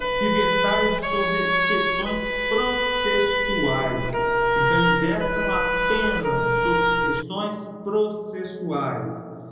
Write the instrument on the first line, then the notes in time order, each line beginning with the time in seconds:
oboe
0.00 B4
1.02 C#5
2.05 B4
4.12 A#4
5.19 B4
6.23 A#4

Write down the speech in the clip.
que versarem sobre questões processuais. Então, eles versam apenas sobre questões processuais